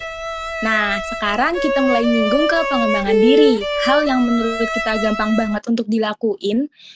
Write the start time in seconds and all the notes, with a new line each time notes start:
0.00 E5
1.53 C#5
2.03 D5
2.54 C#5
3.06 A4
3.60 D5
4.05 E5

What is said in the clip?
Nah, sekarang kita mulai nyinggung ke pengembangan diri. Hal yang menurut kita gampang banget untuk dilakuin,